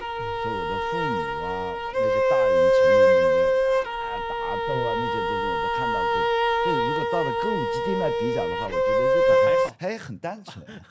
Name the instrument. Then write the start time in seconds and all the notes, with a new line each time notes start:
violin
0.00 A#4
1.93 C5
3.84 A#4
8.71 C5